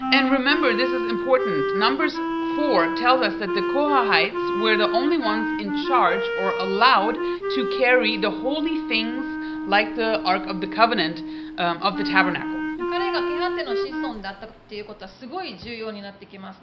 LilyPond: \new Staff \with { instrumentName = "clarinet" } { \time 4/4 \tempo 4 = 136 c'4 f'2 g'4~ | g'8 f'16 e'2. f'16~ | f'8. g'4 f'2 dis'16~ | dis'8. d'8 f'8 ais'2 dis'16~ |
dis'16 f'8 g'4 dis'2~ dis'16~ | dis'1~ | dis'2. d'4 | dis'4 f'2 g'8 dis'8 | }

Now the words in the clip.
And remember, this is important. Numbers 4 tells us that the Kohahites were the only ones in charge or allowed to carry the holy things like the Ark of the Covenant um, of the tabernacle. 彼がケハテの子孫だったっていうことはすごい重要になってきます。